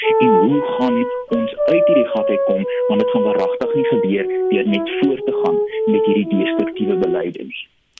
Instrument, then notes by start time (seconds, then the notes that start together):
horn
0.02 A4
0.49 B4
1.28 C#5
1.57 D5
2.08 C#5
2.60 B4
3.60 A#4
4.15 F#4
4.67 E4
4.89 F#4
5.17 G#4
5.69 A4
6.21 E4
6.72 F#4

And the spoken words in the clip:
en hoe gaan ons uit hierdie gat uitkom want dit gaan waaragtig nie gebeur deur net voort te gaan met hierdie destruktiewe beleide nie.